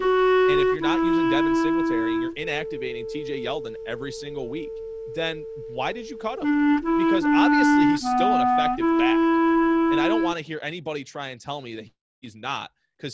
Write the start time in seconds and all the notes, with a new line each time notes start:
0.00 F#4
0.79 E4
2.32 A4
6.40 D4
6.82 E4
7.20 D4
8.00 B3
8.78 E4